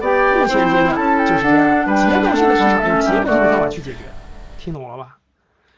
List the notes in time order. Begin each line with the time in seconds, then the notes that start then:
0.00 B3 G4 D5 G5
0.48 C4 E4 C5
0.95 C#4 A4 A5
1.17 G5
1.42 D4 F#5
1.86 G3 B4 G5
2.10 F#5
2.23 G5
2.31 A3 A4 F#5
2.58 G3
2.77 A3 C#4 E5
3.04 G2 G4
3.25 D3 A3 F#4 D5